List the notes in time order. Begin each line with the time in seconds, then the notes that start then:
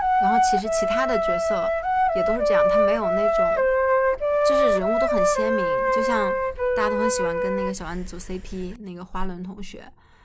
0.00 F#5
0.63 E5
1.82 F#5
2.08 E5
2.38 D5
3.01 E5
3.56 C5
4.20 D5
4.80 E5
5.08 D5
5.34 C5
6.57 B4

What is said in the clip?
然后其实其他的角色也都是这样，他没有那种。就是人物都很鲜明，就像 大家都很喜欢跟那个小丸子组 CP，那个花轮同学。